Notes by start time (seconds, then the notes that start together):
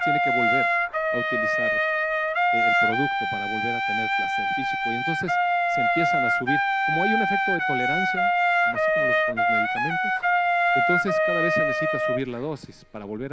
0.00 F5
0.93 D#5
2.34 F5
2.92 G5
5.27 F5
6.46 G5
7.59 F#5
8.16 F5
8.74 D#5
9.36 F5
9.63 F#5
9.75 G#5
9.89 F#5
10.22 F5
11.06 D#5